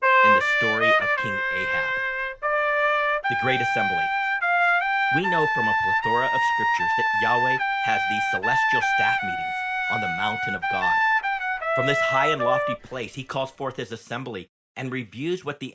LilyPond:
\new Staff \with { instrumentName = "trumpet" } { \time 4/4 \tempo 4 = 150 c''4 d''4 dis''8 d''8 c''4~ | c''2 d''2 | g''2. f''4 | g''4 a''2 ais''4~ |
ais''4 a''2 g''4~ | g''4 a''4 g''4 fis''4~ | fis''2~ fis''8 g''8 a''4 | g''8 fis''8 e''2 d''4 | }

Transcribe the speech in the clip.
in the story of King Ahab. The Great Assembly. We know from a plethora of scriptures that Yahweh has these celestial staff meetings on the mountain of God. From this high and lofty place, he calls forth his assembly and reviews what the